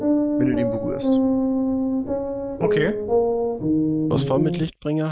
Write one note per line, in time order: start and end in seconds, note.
0.00 0.51 D4
0.52 1.02 C#4
1.02 2.05 C4
2.07 2.58 C#4
2.60 3.08 G#3
3.08 3.59 A#3
3.60 4.11 D#3
4.13 4.35 C#3
4.35 4.61 F3